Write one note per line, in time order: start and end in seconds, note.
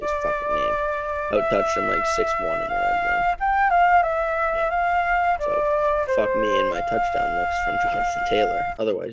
0.00 1.34 D5
1.34 2.68 E5
2.68 3.35 F5
3.40 3.70 G5
3.70 4.02 F5
4.02 4.70 E5
4.70 5.37 F5
5.38 6.06 D5
6.07 6.73 C5
6.73 8.75 F5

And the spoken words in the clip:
his fucking name, out touched him like 6 1 in the red zone. Yep. So fuck me and my touchdown looks from Jonathan Taylor. Otherwise,